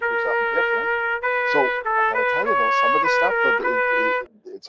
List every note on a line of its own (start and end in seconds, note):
0.01 1.21 A#4
1.21 1.82 B4
1.85 2.13 A4
2.13 2.44 B4
2.45 3.04 C#5
3.04 3.29 B4
3.29 3.59 A#4
3.63 4.23 B4